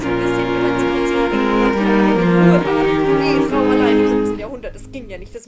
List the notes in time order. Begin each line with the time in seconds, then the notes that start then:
0.00 A#2 C#4 F4 A#4
0.88 A#3
1.30 G#3 C4
1.73 G3 A#3 D#4
2.15 F3 F4
2.60 D#3 D#4 G4
3.04 C#4
3.47 G#2 C4 D#4 G#4